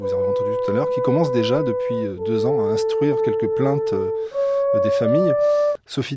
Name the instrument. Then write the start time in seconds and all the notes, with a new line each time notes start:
horn
0.00 B4
2.17 A4
4.31 C#5
5.03 D5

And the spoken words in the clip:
vous avez entendu tout à l'heure, qui commence déjà depuis deux ans à instruire quelques plaintes des familles. Sophie